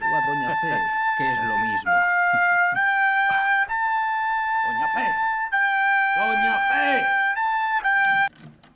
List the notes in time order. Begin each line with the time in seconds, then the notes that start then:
0.00 A5
1.85 F5
2.74 G5
3.68 A5
5.51 G5
7.36 A5
7.83 G5